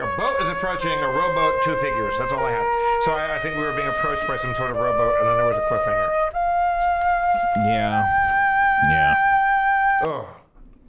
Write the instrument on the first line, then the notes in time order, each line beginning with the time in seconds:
flute
0.01 C#5
0.80 C5
2.37 A#4
3.15 D#5
4.73 D5
5.50 D#5
6.32 F5
7.89 G5